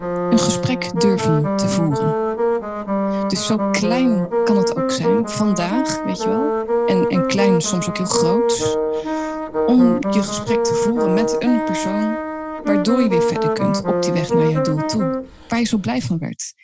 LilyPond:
\new Staff \with { instrumentName = "bassoon" } { \time 4/4 \tempo 4 = 126 f2 ais8 a8 g4 | a4 ais8 gis8 g4 gis8 g8 | f4 ais4 c'8 ais8 gis4 | dis'4 a4 ais4 c'8 ais8 |
gis4 ais4 dis4 dis'4 | dis8 f8 g8 gis8 ais4 dis4 | dis'2~ dis'8 d'8 c'8 ais8 | a8 g8 f4 ais8 c'8 dis'8 c'8 | }